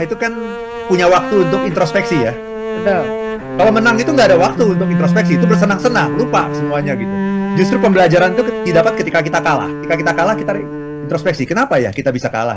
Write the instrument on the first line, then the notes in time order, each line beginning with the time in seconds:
cello
0.00 A#3
1.13 C4
1.73 A#3
2.26 A3
3.40 C3
4.54 F3
5.70 D3
6.80 G3
7.93 A3
9.09 D3